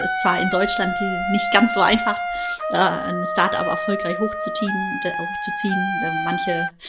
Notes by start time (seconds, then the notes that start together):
0.00 F#5
0.51 F5
2.59 D#5
4.66 G#5
5.69 G5